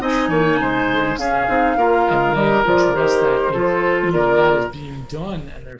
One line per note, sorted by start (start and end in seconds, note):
0.00 0.29 C4
0.00 1.18 D#4
0.00 0.29 D#5
0.00 1.17 G#5
0.29 0.59 A#3
0.29 0.58 C#5
0.60 1.17 G#3
0.60 1.19 C5
1.17 1.47 C#4
1.17 1.48 C#4
1.17 1.77 G#4
1.17 2.34 F5
1.48 1.76 C4
1.48 1.77 D#4
1.76 2.06 A#3
1.76 2.36 F4
1.76 3.53 A#4
2.07 2.34 G#3
2.34 2.63 G3
2.34 2.64 G4
2.34 2.64 D#5
2.64 2.94 F3
2.64 2.93 F4
2.64 2.95 D5
2.93 3.54 D#3
2.93 3.52 G4
2.93 4.12 C5
3.53 4.11 F3
3.53 4.71 F4
3.53 4.11 A4
4.11 4.70 A#3
4.11 4.73 A#4
4.11 4.71 D5